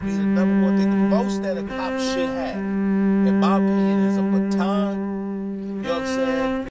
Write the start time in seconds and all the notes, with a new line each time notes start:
0.01 G3
1.69 C4
2.52 G3
5.83 C4